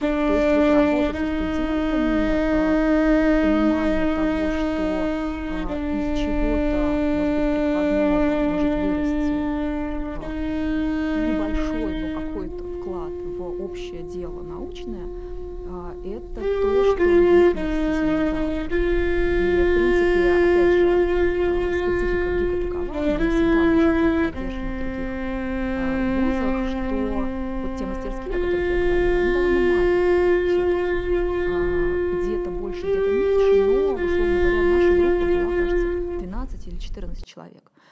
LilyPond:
\new Staff \with { instrumentName = "viola" } { \time 4/4 \tempo 4 = 53 d'4 dis'2.~ | dis'4 d'2.~ | d'4 dis'2 f'4~ | f'2~ f'8 g'8 f'8 dis'8~ |
dis'8 f'2.~ f'8~ | f'16 d'16 e'4 c'2~ c'8~ | c'4 f'2.~ | f'4 g'4 f'2 | }